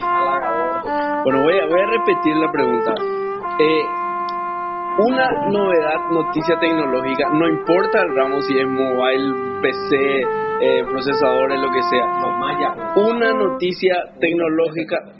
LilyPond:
\new Staff \with { instrumentName = "trombone" } { \time 4/4 \tempo 4 = 141 f'4 e'4 d'4 a'8 g'8 | f'2 a'4 g'4 | f'1 | e'8 d'8 e'4 f'4 e'4~ |
e'4 f'8 g'8 a'4 g'4~ | g'1 | a'4 ais'8 g'8 a'4 f'4~ | f'2 e'4 c'4 | }